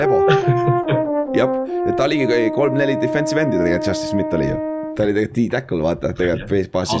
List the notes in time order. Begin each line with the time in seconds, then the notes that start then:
0.01 G4
0.42 F4
0.84 D#4
1.05 D4
1.25 C4
1.67 F4
2.07 D#4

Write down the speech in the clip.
lebo jah, et ta oligi kolm-neli defensive endi tegelikult Justin Smith oli ju. ta oli tegelikult D-tackle vaata, tegelikult base passis.